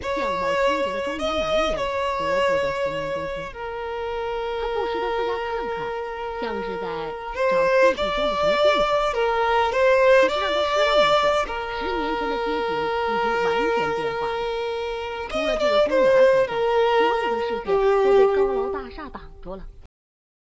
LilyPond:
\new Staff \with { instrumentName = "violin" } { \time 4/4 \tempo 4 = 102 cis''2 dis''4 cis''4~ | cis''2 ais'2~ | ais'1~ | ais'8 c''4 d''2 ais'8~ |
ais'8 c''4 d''2 ais'8~ | ais'1~ | ais'2 dis''8 d''8 c''4 | ais'2 g'2 | }